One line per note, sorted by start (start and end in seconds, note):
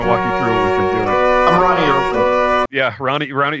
0.00 1.08 F#3
0.00 2.66 F#4
0.00 1.06 A#4
0.00 1.05 C#5
1.05 1.56 B3
1.05 1.59 B4
1.05 1.58 D5
1.56 2.10 F#3
1.56 2.13 A#4
1.56 2.12 C#5
2.13 2.66 B3
2.13 2.66 B4
2.13 2.66 D5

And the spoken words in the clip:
to walk you through what we've been doing. I'm Ronnie uh, Irwin. Yeah, Ronnie, Ronnie.